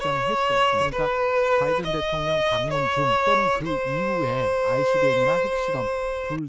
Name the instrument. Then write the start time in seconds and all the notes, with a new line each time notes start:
violin
0.00 C#5
0.91 B4
1.84 D#5
2.70 C#5
3.65 C5